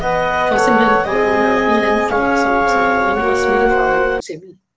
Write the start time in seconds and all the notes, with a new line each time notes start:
0.00 B3 B4 D#5 F#5
0.51 A4 C#5
1.04 C4 G#4 D#5 G#5
2.09 C#4 C#5 F5
2.64 C4
3.14 A#3 F#4 F#5
3.69 C5